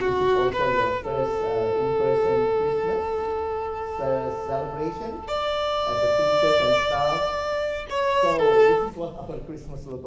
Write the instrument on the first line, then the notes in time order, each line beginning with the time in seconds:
violin
0.00 F#4
0.52 B4
1.02 A4
5.28 D5
7.89 C#5
8.38 A4